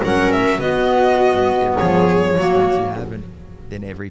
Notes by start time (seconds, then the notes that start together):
0.00 F#3 C#4 A#4 F#5
0.32 E5
0.58 B3 F#4 D#5
1.77 F3 G#4 C#5
2.37 F#3 A#3 F#4